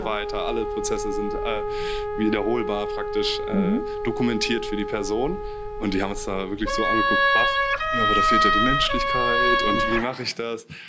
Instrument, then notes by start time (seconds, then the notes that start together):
oboe
0.00 G#4
6.66 C#5
7.79 D#5
8.88 C#5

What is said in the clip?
so weiter, alle Prozesse sind äh, wiederholbar praktisch äh, mhm. dokumentiert für die Person und die haben uns da wirklich so angeguckt, baff, ja, aber da fehlt ja die Menschlichkeit und wie mache ich das?